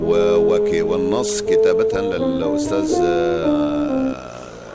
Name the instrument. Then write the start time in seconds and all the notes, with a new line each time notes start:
tuba
0.00 G#3
1.44 A3
1.91 A#3
2.18 C4
2.41 D4
2.66 D#4
2.92 F4
3.42 D4
3.88 C4